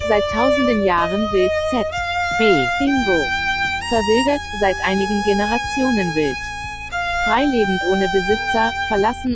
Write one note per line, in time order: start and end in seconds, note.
0.00 0.95 D5
0.98 1.92 D#5
1.92 2.86 F5
2.86 3.81 G5
3.81 4.28 A#5
4.28 6.90 G#5
6.91 7.36 F5
7.36 9.26 G5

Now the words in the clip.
seit tausenden Jahren Wild Z. B. Dingo. Verwildert, seit einigen Generationen Wild freilebend ohne Besitzer, verlassen